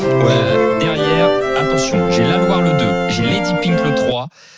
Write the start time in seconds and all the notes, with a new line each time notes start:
0.00 C3 E4 G4 C5
0.47 A3 F4 A4
0.72 E4
0.94 B3 D4 G4 D5
1.41 C4 E5
1.89 F3 A4 F5
3.18 A#3 D4 A#4
3.66 A3 C4 C5